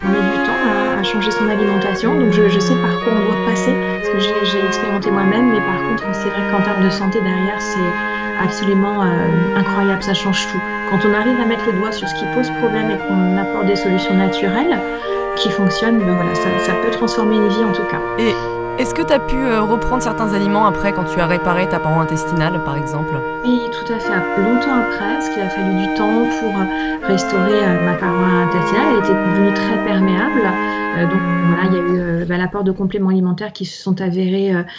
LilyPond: <<
  \new Staff \with { instrumentName = "trumpet" } { \time 4/4 \tempo 4 = 60 cis''2. dis''4~ | dis''4 cis''4 dis''4 c''4~ | c''4 ais'4 c''2 | g''4 f''2 d''4 |
dis''4 d''4. dis''4.~ | dis''1 | f''4 g''2 f''8 dis''8 | cis''4 dis''4 c''4 cis''4 | }
  \new Staff \with { instrumentName = "oboe" } { \time 4/4 gis'4 ais'8 c''8 cis''2 | c''4 gis'4 ais'4 gis'4~ | gis'4 ais'4 gis'2 | ais'1 |
c''4 ais'2.~ | ais'1~ | ais'2. c''4 | ais'2 gis'2 | }
  \new Staff \with { instrumentName = "saxophone" } { \time 4/4 f'4. fis'8 gis'4 ais'4 | gis'8 fis'8 f'4 dis'2~ | dis'1~ | dis'4 d'2 g'4 |
f'2. g'4~ | g'1 | f'4 dis'2 c'4 | f'4 dis'2 cis'4 | }
  \new Staff \with { instrumentName = "cello" } { \time 4/4 cis'8 c'8 ais4 f4 fis4 | gis4 cis4 g4 gis4~ | gis4 g4 gis2 | dis4 ais2. |
a4 ais4 ais,4 dis4~ | dis1 | d'4 dis'2 a4 | ais8 gis8 g4 gis4 f4 | }
>>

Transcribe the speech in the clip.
On, met du temps à, changer son alimentation. Donc, je, sais par quoi on doit passer, parce que j'ai expérimenté moi-même. Mais par contre, c'est vrai qu'en termes de santé derrière, c'est absolument euh, incroyable. Ça change tout. Quand on arrive à mettre le doigt sur ce qui pose problème et qu'on apporte des solutions naturelles, qui fonctionnent, ben voilà, ça, ça, peut transformer une vie en tout cas. Et est-ce que tu as pu euh, reprendre certains aliments après quand tu as réparé ta paroi intestinale, par exemple? Oui, tout à fait. Longtemps après, parce qu'il a fallu du temps pour euh, restaurer euh, ma paroi intestinale. Elle était devenue très perméable. donc voilà, il y a eu bah, l'apport de compléments alimentaires qui se sont avérés